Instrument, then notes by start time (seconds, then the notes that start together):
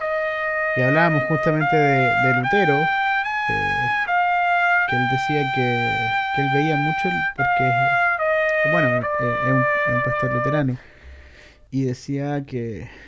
trumpet
0.00 D#5
1.60 F5
2.43 G5
3.24 G#5
4.06 F5
4.88 G5
7.37 F5
8.18 D#5
9.01 D5